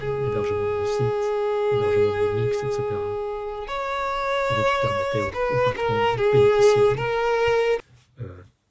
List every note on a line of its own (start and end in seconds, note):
0.00 3.67 G#4
3.67 5.32 C#5
5.33 5.75 B4
5.76 6.17 A#4
6.17 6.97 G#4
6.97 7.79 A#4